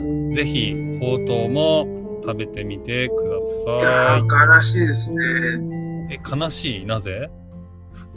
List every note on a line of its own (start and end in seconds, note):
0.00 1.02 D3
1.02 2.02 G3
2.02 3.04 G#3
3.05 4.05 A3
4.05 5.06 A2
5.06 6.07 E3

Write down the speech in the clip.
ぜひ、ほうとうも食べてみてくだいやさー、悲しいですね。い。え、悲しい？なぜ？